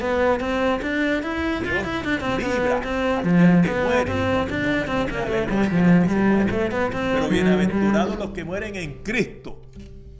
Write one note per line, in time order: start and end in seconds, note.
0.00 0.40 B3
0.40 0.80 C4
0.82 1.22 D4
1.23 1.63 E4
1.64 1.84 F4
1.84 2.04 E4
2.04 2.20 D4
2.20 2.40 C4
2.41 2.82 B3
2.83 3.23 C4
3.23 3.64 F3
3.66 4.07 B3
4.07 4.47 C4
4.49 4.87 D4
4.87 5.07 C4
5.10 5.27 A#3
5.27 5.47 A3
5.50 5.70 G3
5.71 6.07 F3
6.07 6.47 G3
6.51 6.71 A3
6.71 6.91 B3
6.92 7.28 C4
7.28 7.69 F#3
7.71 8.12 G3